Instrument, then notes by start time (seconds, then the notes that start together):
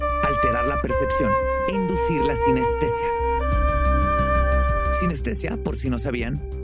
flute
0.00 D5
0.88 C5
1.72 A#4
3.39 D5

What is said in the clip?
alterar la percepción e inducir la sinestesia. Sinestesia, por si no sabían,